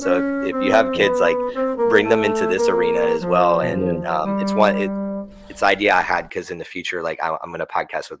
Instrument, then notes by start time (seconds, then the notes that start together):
bassoon
0.00 C#4
0.50 C4
1.00 B3
1.54 C4
1.76 A#3
2.03 A3
2.56 A#3
3.20 F3
4.23 G3